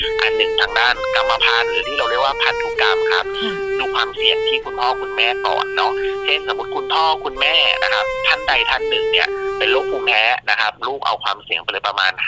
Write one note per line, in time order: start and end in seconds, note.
0.02 0.67 A4
0.67 0.90 A#4
0.95 1.39 C5
1.39 1.82 A#4
1.82 2.28 D5
2.30 2.75 A#4
2.75 3.21 A4
3.22 4.15 G4
4.16 4.62 A4
4.64 7.35 G4
7.35 8.51 C5
8.53 8.76 A#4
8.78 9.24 A4
9.25 10.15 G4